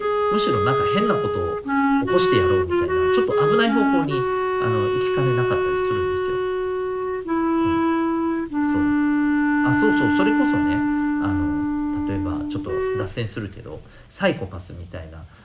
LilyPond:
\new Staff \with { instrumentName = "clarinet" } { \time 4/4 \tempo 4 = 147 gis'1 | cis'4 fis'4. f'8 fis'4 | gis'4 cis'4 fis'2~ | fis'1~ |
fis'4.~ fis'16 e'2~ e'16~ | e'8. d'2.~ d'16~ | d'1~ | d'2. fis'4 | }